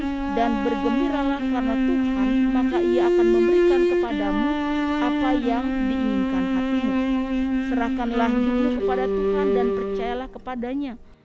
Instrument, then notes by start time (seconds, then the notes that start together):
viola
0.00 C#4
1.38 C4
2.71 F4
4.09 D4
5.41 C4
8.12 B3
8.79 G3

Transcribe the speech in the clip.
Dan bergembiralah karena Tuhan, maka ia akan memberikan kepadamu apa yang diinginkan hatimu Serahkanlah hidupmu kepada Tuhan dan percayalah kepadanya,